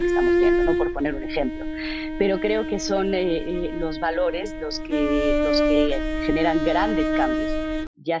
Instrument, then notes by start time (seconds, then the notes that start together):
viola
0.00 F4
0.97 D#4
4.90 D4
5.90 D#4